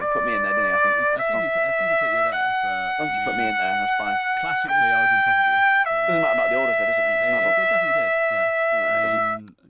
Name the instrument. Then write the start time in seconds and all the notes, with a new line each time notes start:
trumpet
0.00 D5
1.18 E5
2.32 F#5
4.68 G5
5.85 E5